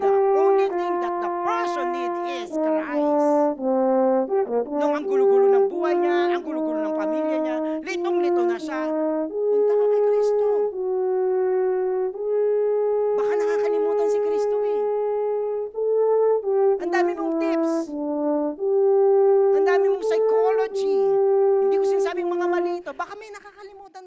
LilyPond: \new Staff \with { instrumentName = "horn" } { \time 4/4 \tempo 4 = 84 g'4 f'2~ f'8 dis'8 | d'4 c'4 g'16 ais16 d'8 g'4 | f'4 dis'2 f'4 | dis'4 gis'2 fis'4~ |
fis'4 gis'2.~ | gis'2 a'4 g'8 f'8 | e'4 d'4 g'2 | a'4 g'2 f'4 | }